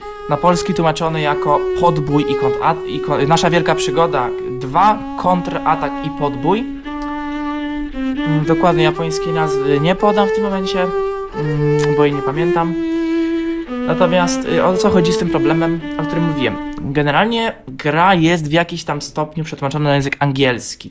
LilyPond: \new Staff \with { instrumentName = "viola" } { \time 4/4 \tempo 4 = 114 gis'2 fis'2 | gis'4 fis'2.~ | fis'4 cis'2.~ | cis'4 d'2 c'8 d'8 |
e'8 f'8 g'2 a'4 | g'4. a'16 ais'16 a'4 g'8 f'8 | e'2 b4 c'8 b8 | a4 e'4 d'2 | }